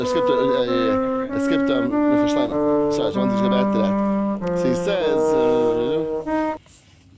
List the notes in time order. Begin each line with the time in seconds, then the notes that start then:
0.00 B3
0.65 C4
1.27 C#4
1.89 D4
2.49 D3
3.13 G3
4.40 F3
4.99 D#3
6.25 D#4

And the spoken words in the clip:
I skipped it. Uh, yeah, yeah. I skipped um. Sorry, so I wanted to go back to that. So he says. Uh,